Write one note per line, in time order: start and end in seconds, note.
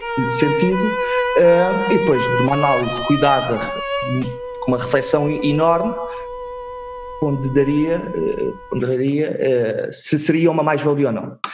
0.00 0.71 A#4
0.71 1.41 B4
1.43 2.12 A#4
2.12 2.47 B4
2.48 2.82 C#5
2.82 3.53 D#5
3.55 4.22 C#5
4.22 8.80 B4